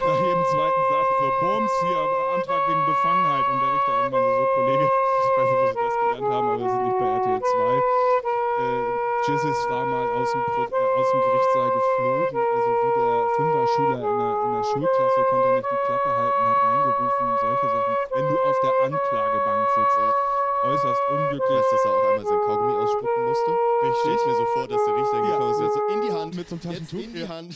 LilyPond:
\new Staff \with { instrumentName = "saxophone" } { \time 4/4 \tempo 4 = 73 c''2. cis''4~ | cis''4 c''2 ais'8 gis'8 | fis'4 b'4 ais'2~ | ais'4 c''2 ais'4~ |
ais'4 gis'4 c''4 cis''4~ | cis''2 c''4 cis''4~ | cis''2 c''4 gis'4 | ais'2 gis'2 | }